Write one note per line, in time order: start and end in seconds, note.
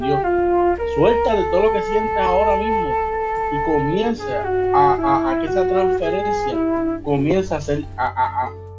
0.00 0.23 G4
0.23 0.75 F4
0.78 1.28 A#4
1.28 4.15 A4
4.18 4.43 G#4
4.43 4.95 F#4
4.97 5.45 E4
5.45 5.98 F#4
6.01 6.51 G#4
6.51 7.03 E4